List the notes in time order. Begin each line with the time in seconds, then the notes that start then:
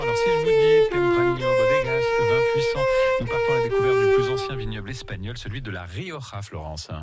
0.00 A#4
0.44 A4
0.91 F4
1.40 C5
1.84 A#4
2.75 C5
3.27 A#4
3.69 G4